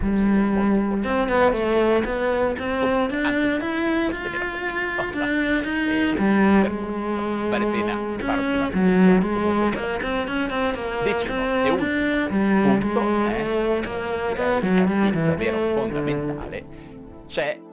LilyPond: \new Staff \with { instrumentName = "cello" } { \time 4/4 \tempo 4 = 117 g2 c'8 b8 a4 | b4 c'4 d'4 e'4 | f'2 d'4 dis'4 | g4 gis2. |
cis'4 fis4 gis4 ais8 c'8 | cis'8 c'8 ais4 c'4 d'4 | g4 gis4 a4 ais4 | b8 fis8 g8 e8 a4 d4 | }